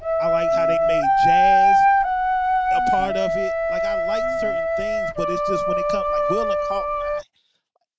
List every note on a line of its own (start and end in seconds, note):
0.00 1.01 E5
1.01 2.03 G5
2.03 3.07 F#5
3.07 5.14 E5
5.14 7.21 D5